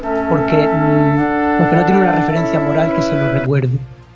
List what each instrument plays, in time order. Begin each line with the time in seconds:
0.00 bassoon A3, clarinet C#4, oboe A4, flute E5
1.15 bassoon D4, clarinet D4, flute F#5
2.30 bassoon C#4, clarinet E4, flute E5
2.89 oboe B4